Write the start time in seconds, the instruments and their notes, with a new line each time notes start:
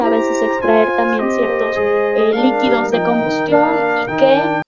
0.00 tuba E4, trombone G4, horn C5, trumpet A#5
0.61 trombone F4, tuba F4, trumpet G#5
1.18 tuba C4, trombone G4, trumpet D#5
1.45 tuba A#3
1.74 tuba G#3, trombone G#4
2.32 trombone D4, horn A#4, trumpet F5
2.65 tuba G3
2.91 tuba F3, trombone D#4, trumpet G5
3.21 tuba D#3
3.48 tuba A#3, trombone D4, trumpet F5
4.07 tuba D#3, trombone D#4, trumpet G5
4.34 trombone D4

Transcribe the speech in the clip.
a veces extraer también ciertos eh, líquidos de combustión y que